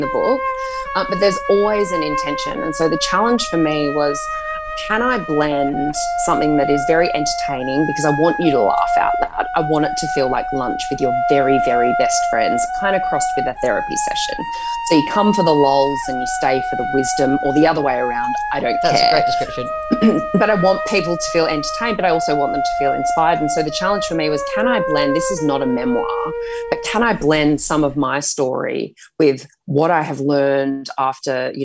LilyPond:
\new Staff \with { instrumentName = "flute" } { \time 4/4 \tempo 4 = 71 c''4 cis''4 c''4 cis''4 | dis''2~ dis''8 f''16 fis''16 f''4~ | f''4 gis''4 f''4 fis''4~ | fis''4 f''2 fis''4 |
gis''4 ais''2 fis''4~ | fis''4 gis''4 f''4 dis''4~ | dis''2 f''2 | dis''8 cis''8 c''4 ais'2 | }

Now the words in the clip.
the book, uh, but there's always an intention. And so the challenge for me was can I blend something that is very entertaining because I want you to laugh out loud? I want it to feel like lunch with your very, very best friends, kind of crossed with a therapy session. So you come for the lols and you stay for the wisdom, or the other way around. I don't That's care. a great description. but I want people to feel entertained, but I also want them to feel inspired. And so the challenge for me was can I blend? This is not a memoir, but can I blend some of my story with what I have learned after, you